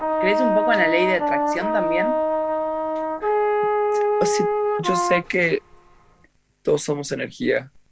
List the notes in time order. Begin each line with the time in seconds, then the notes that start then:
0.00 D#4
1.18 D4
1.59 D#4
3.21 G#4
4.83 F4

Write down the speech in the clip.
¿Crees un poco en la ley de atracción también? o sea, yo sé que todos somos energía,